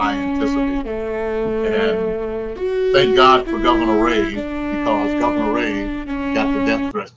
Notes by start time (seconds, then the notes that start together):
0.00 C#4
0.85 A3
2.56 F#4
3.46 E4
4.34 D4
6.06 C#4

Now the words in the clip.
I anticipated. And thank God for Governor Ray, because Governor Ray got the death threats